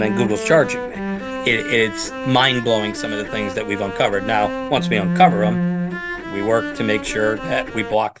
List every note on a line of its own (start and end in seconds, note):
0.00 0.29 G3
0.31 0.60 A3
0.60 0.90 B3
0.94 1.20 G3
1.20 1.49 C4
1.52 1.78 D4
1.78 2.07 E4
2.08 2.37 C4
2.37 2.67 F4
2.67 2.95 E4
2.95 3.24 D4
3.27 3.56 C4
3.56 4.13 A#3
4.13 4.72 C4
4.75 5.91 F3
5.91 6.20 F4
6.21 6.50 E4
6.51 6.75 D4
6.75 7.04 C#4
7.09 7.37 D4
7.37 7.66 C4
7.68 7.94 A#3